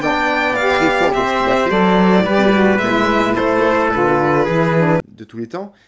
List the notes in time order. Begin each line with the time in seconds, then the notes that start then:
0.00 B3 D4 D5 G5
0.55 G4 F5
1.13 C4 C5 E5
1.68 F#3 A4 D5
2.25 G3 G4 B4
2.52 F#4
2.78 G#3 E4 E5
3.35 A3 A4 C5
3.92 D3 F4 B4
4.44 E3 E4 G#4
4.77 D4